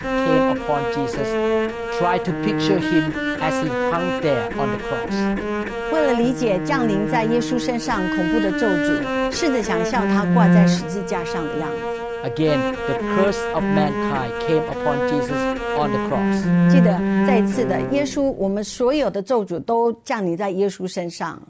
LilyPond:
\new Staff \with { instrumentName = "cello" } { \time 4/4 \tempo 4 = 106 c'4 ais4 a4 ais4 | dis4 dis'8 d'8 c'8 b8 c'8 ais8 | gis8 ais8 g8 gis8 ais4 dis4~ | dis2 dis'4 d'4 |
c'8 ais8 a8 g8 f4 ais4~ | ais2 c'8 ais8 gis8 ais8 | g8 gis8 ais4 b4 c'8 ais8 | gis8 g8 f4 g4 c4 | }